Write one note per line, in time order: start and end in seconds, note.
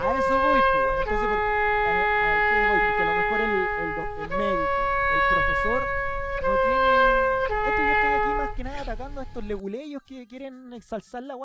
0.00 1.05 C5
1.05 4.27 G#4
4.30 6.42 C#5
6.42 7.49 C5
7.49 8.56 G#4